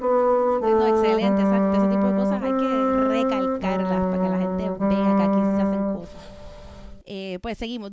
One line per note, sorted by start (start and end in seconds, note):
0.00 0.60 B3
0.60 1.19 A3
1.19 2.39 G3
2.39 3.59 C4
3.61 4.78 F#3
4.78 5.98 G3